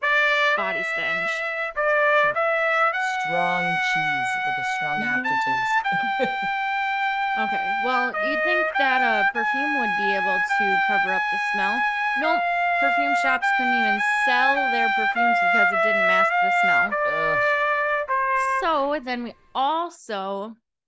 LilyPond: \new Staff \with { instrumentName = "trumpet" } { \time 4/4 \tempo 4 = 103 d''4 e''2 d''4 | e''4 fis''2.~ | fis''4 a''4 g''2~ | g''2 dis''4 g''4 |
gis''2 g''4 gis''4~ | gis''4 f''2 g''4 | gis''4 g''4 f''4 e''4 | f''4 d''2 c''4 | }